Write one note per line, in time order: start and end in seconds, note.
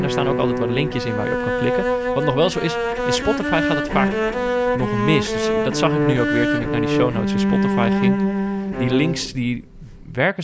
0.00 0.91 B2
0.91 2.51 B3
2.51 2.96 A#3
2.96 3.19 B3
3.21 3.41 C#4
3.41 3.86 D4
3.92 4.11 G3
4.11 4.33 A3
4.33 4.78 B3
4.80 5.25 G#3
5.26 5.71 A3
5.72 6.16 D3
6.16 6.62 D4
6.64 7.10 D3
7.13 8.71 G3
8.71 9.17 C3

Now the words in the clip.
daar staan ook altijd wat linkjes in waar je op kan klikken. Wat nog wel zo is, in Spotify gaat het vaak nog mis. Dus dat zag ik nu ook weer toen ik naar die show notes in Spotify ging. Die links die werken